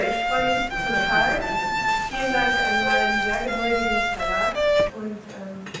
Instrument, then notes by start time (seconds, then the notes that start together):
violin
0.00 F5
0.69 G5
1.41 A5
2.11 G5
3.46 F5
4.19 E5
4.54 D5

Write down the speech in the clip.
Ich freue mich total. Vielen Dank an meinen sehr geduldigen Verlag und ähm,